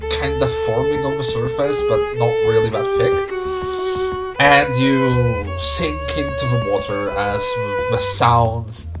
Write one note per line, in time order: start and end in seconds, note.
0.00 1.63 A4
1.63 2.16 G#4
2.16 2.70 A4
2.73 3.28 G4
3.30 4.34 F#4
4.34 5.43 B4
5.46 7.06 C#5
7.06 8.15 B4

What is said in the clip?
kind of forming on the surface, but not really that thick. And you sink into the water as the, sounds